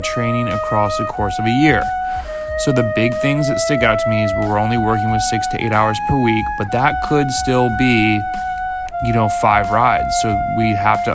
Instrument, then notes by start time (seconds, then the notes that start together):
flute
0.00 D#5
1.11 F#5
2.24 D#5
3.35 E5
4.46 F#5
5.58 G#5
6.67 F#5
8.90 F5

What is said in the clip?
training across the course of a year. So, the big things that stick out to me is we're only working with six to eight hours per week, but that could still be you know, five rides. So we have to